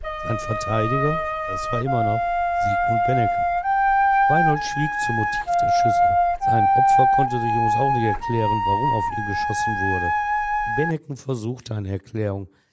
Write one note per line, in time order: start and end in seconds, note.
0.02 1.84 D#5
1.85 3.62 F5
3.62 4.52 G5
4.52 5.43 G#5
5.45 6.36 F5
6.40 7.26 G5
7.26 8.17 G#5
8.20 9.09 A#5
9.09 10.91 G#5